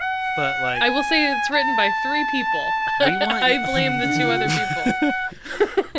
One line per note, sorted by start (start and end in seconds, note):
0.00 0.74 F#5
0.74 1.50 G#5
1.52 3.02 A5
3.02 5.30 F#5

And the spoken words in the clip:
But like, I will say it's written by three people. We want- I blame the two other people.